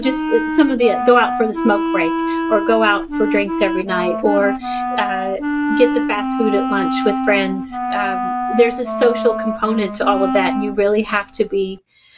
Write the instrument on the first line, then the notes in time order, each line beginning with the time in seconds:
clarinet
0.00 D#4
0.77 B3
1.52 E4
3.08 D4
3.44 E4
3.84 A3
4.22 D4
4.38 C4
4.59 B3
5.38 D4
6.14 C4
7.68 B3
8.83 A3
9.59 G#3
10.00 C4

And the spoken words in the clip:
just uh, some of the go out for the smoke break, or go out for drinks every night, or uh, get the fast food at lunch with friends. Um, there's a social component to all of that, and you really have to be